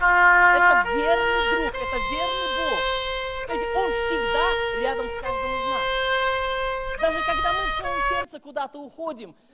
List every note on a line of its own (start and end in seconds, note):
0.00 0.84 F4
0.84 1.71 A#4
1.73 3.47 C5
3.48 5.22 A#4
5.24 6.98 C5
6.98 7.83 D#5
7.83 8.25 C#5